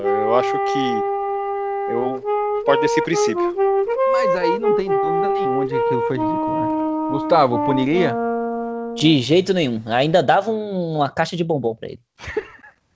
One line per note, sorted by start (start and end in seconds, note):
0.00 2.19 G4
2.22 2.63 G#4
2.63 3.07 A#4
3.10 3.31 G#4
3.31 3.53 F4
3.53 3.86 G4
3.86 3.95 A#4
3.95 4.39 C5
4.40 4.59 A#4
4.59 4.81 G#4
4.84 5.69 G4
5.69 6.12 A#4
6.12 7.44 D#4
7.47 7.87 D4
7.87 9.19 A#3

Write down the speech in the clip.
Eu acho que eu pode desse princípio. Mas aí não tem dúvida nenhuma de que aquilo foi ridículo, né? Gustavo, puniria? De jeito nenhum. Ainda dava um, uma caixa de bombom para ele.